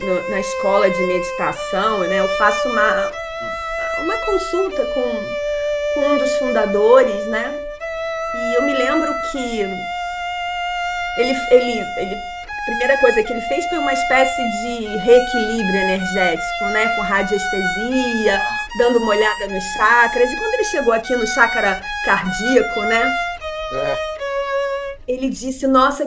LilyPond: \new Staff \with { instrumentName = "violin" } { \time 4/4 \tempo 4 = 77 c''2 d''2 | e''2 d''2~ | d''2 e''2 | f''1 |
gis''4 f''2 fis''4 | gis''8 fis''8 f''4 fis''4 gis''4 | ais''4 gis''2 fis''4 | gis''8 fis''8 f''4 dis''4 cis''4 | }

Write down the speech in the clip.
no, na escola de meditação, né? Eu faço uma, uma consulta com, com um dos fundadores, né? E eu me lembro que ele, ele, ele primeira coisa que ele fez foi uma espécie de reequilíbrio energético, né? Com radiestesia, dando uma olhada nos chakras. E quando ele chegou aqui no chakra cardíaco, né? É. Ele disse: Nossa,